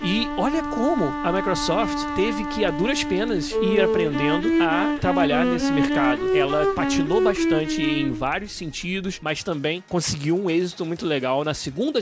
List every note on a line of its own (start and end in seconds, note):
0.00 3.51 D4
3.51 4.09 A3
4.13 4.42 D4
4.42 4.68 E4
4.68 4.98 D4
5.03 5.29 C#4
5.29 5.58 B3
5.58 5.87 C#4
5.87 6.17 D4
6.17 6.46 F#4
6.48 6.76 G4
6.76 7.05 C#4
7.06 7.36 F#4
7.36 7.62 E4
7.62 8.21 D#4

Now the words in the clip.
E olha como a Microsoft teve que, a duras penas, ir aprendendo a trabalhar nesse mercado. Ela patinou bastante em vários sentidos, mas também conseguiu um êxito muito legal na segunda